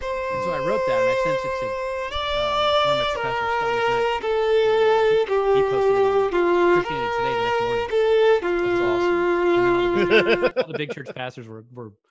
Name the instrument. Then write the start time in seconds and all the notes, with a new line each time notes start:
violin
0.01 C5
2.11 D5
3.15 A#4
4.21 A4
5.28 G4
6.32 F4
6.83 A#4
7.90 A4
8.42 F4